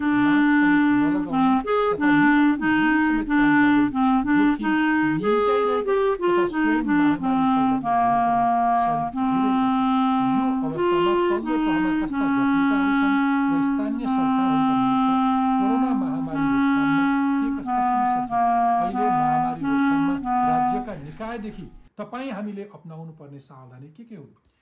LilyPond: \new Staff \with { instrumentName = "clarinet" } { \time 4/4 \tempo 4 = 92 d'2 c'8 gis'8 d'4 | dis'4 d'4 c'8 d'8 dis'4 | gis'4 g'8 f'8 dis'8 d'8 c'4 | ais2 c'2~ |
c'8 f'4 dis'4 cis'4.~ | cis'4. c'2~ c'8~ | c'4 cis'2 b4 | ais4 b4 cis'4 b4 | }